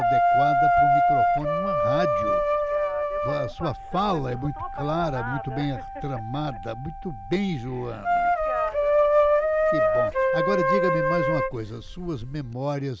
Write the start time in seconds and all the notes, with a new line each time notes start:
0.00 F5
1.43 D5
3.49 G5
8.02 F5
8.35 D#5
8.73 D5
9.40 D#5
10.14 C5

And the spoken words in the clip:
adequada para o microfone numa rádio. Obrigada. A sua fala é muito clara, muito bem tramada. muito bem, Joana. Obrigada, meu querido. Obrigada. Que bom. Agora diga-me mais uma coisa: suas memórias